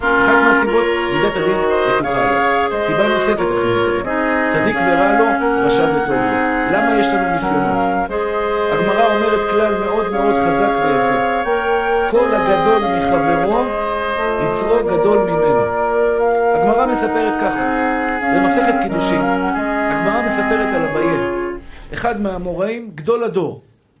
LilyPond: <<
  \new Staff \with { instrumentName = "flute" } { \time 4/4 \tempo 4 = 89 ais'4 cis''4. dis''8 f''4 | dis''4 cis''4 dis''4 f''4 | fis''2 f''4 fis''8 f''8 | dis''2. f''4~ |
f''4 g''4 gis''8 g''8 f''4 | dis''2 d''2 | f''4 fis''2 f''4 | dis''8 f''16 fis''16 dis''4.~ dis''16 cis''4~ cis''16 | }
  \new Staff \with { instrumentName = "oboe" } { \time 4/4 f'4 ais'4. c''8 cis''4 | c''4 ais'4 gis'2 | ais'4 gis'2 ais'4 | c''2. cis''4~ |
cis''2 dis''4. cis''8 | c''2 ais'2~ | ais'2 gis'2 | ais'4 gis'2. | }
  \new Staff \with { instrumentName = "clarinet" } { \time 4/4 cis'4 f'4 fis'4 gis'4~ | gis'8 fis'8 f'4 dis'4 cis'4~ | cis'4 dis'4 cis'2 | gis'1~ |
gis'4 ais'4 gis'2~ | gis'4 f'2.~ | f'4 dis'2 cis'8 c'8 | cis'2 c'4 f'4 | }
  \new Staff \with { instrumentName = "bassoon" } { \time 4/4 ais2 dis4 cis4 | gis4 ais4 c'4 cis'4 | ais4 c'4 cis'4 fis4 | gis2. cis'4 |
c'4 ais4 c'4 cis'4 | gis4 a4 ais2~ | ais4 dis'4 c'4 cis'4 | fis4 gis2 cis4 | }
>>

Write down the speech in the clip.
אחת מהסיבות, מידת הדין מתוחה עליו. סיבה נוספת, אחים יקרים. צדיק ורע לו, רשע וטוב לו. למה יש לנו ניסיונות? הגמרא אומרת כלל מאוד מאוד חזק ויפה. כל הגדול מחברו, יצרו גדול ממנו. הגמרא מספרת ככה, במסכת קידושין, הגמרא מספרת על אביה, אחד מהאמוראים, גדול הדור.